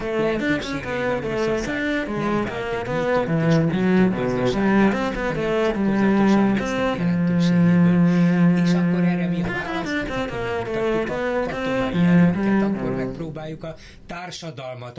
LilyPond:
\new Staff \with { instrumentName = "cello" } { \time 4/4 \tempo 4 = 146 a4 d'8 cis'8 b4 a4 | d'4 gis4 ais4 b4 | e4 fis4 b,4 g4 | c'8 b8 a4 g2 |
c'4 f2.~ | f2. f'8 e'8 | d'8 c'8 ais4 a4 b4 | c'4 f4 g4 c4 | }